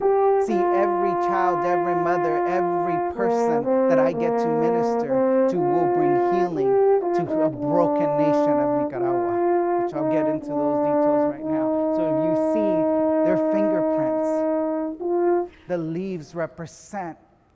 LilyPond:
\new Staff \with { instrumentName = "horn" } { \time 4/4 \tempo 4 = 124 g'4 f'2.~ | f'2~ f'8 ais4 c'8~ | c'8 ais2 c'4 f'8~ | f'4. g'4 f'8 dis'8 d'8~ |
d'2~ d'8 f'4.~ | f'8 dis'4 d'2 dis'8~ | dis'1~ | dis'2. f'4 | }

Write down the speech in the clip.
See, every child, every mother, every person that I get to minister to will bring healing to a broken nation of Nicaragua, which I'll get into those details right now. So if you see their fingerprints, the leaves represent